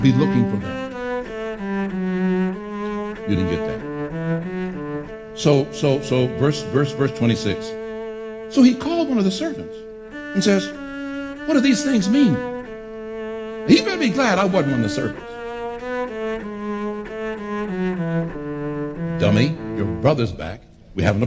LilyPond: \new Staff \with { instrumentName = "cello" } { \time 4/4 \tempo 4 = 95 g4 c'8 b8 a8 g8 fis4 | gis4 a4 d8 e8 fis8 d8 | a1~ | a1 |
d'4 cis'4 d'4 b4 | a2. d'4 | ais4 b8 a8 gis4 a8 gis8 | fis8 e8 d4 e4 a,4 | }